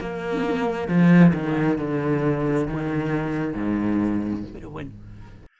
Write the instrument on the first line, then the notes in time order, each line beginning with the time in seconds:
cello
0.00 A#3
0.88 F3
1.34 D#3
1.77 D3
2.67 D#3
3.53 G#2